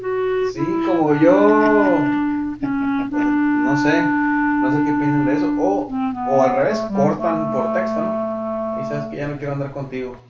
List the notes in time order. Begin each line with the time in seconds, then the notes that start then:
0.00 F#4
0.55 E4
1.03 D4
2.59 C#4
3.08 D4
5.87 C4
6.12 B3
6.66 A3
6.88 G3
7.16 A3